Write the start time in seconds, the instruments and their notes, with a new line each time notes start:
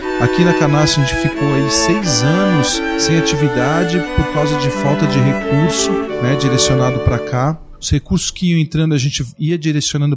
0.00 cello D#4, viola F#4, violin B4 A5
0.65 cello E4, viola E4, violin G#5
1.34 cello A3, violin C#5 A5
2.02 cello B3, viola D4, violin D5 G5
2.71 cello C#4, viola E4, violin A4
3.37 viola D4, cello D4, violin F#5
4.04 cello B3, violin B4
4.73 cello G3, violin E5
5.40 cello A3, viola C#4, violin A4
5.76 violin G4
6.06 cello D3, viola A3, violin F#4 D5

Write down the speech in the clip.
Aqui na Canastra a gente ficou aí seis anos sem atividade por causa de falta de recurso, né, direcionado para cá os recursos que iam entrando a gente ia direcionando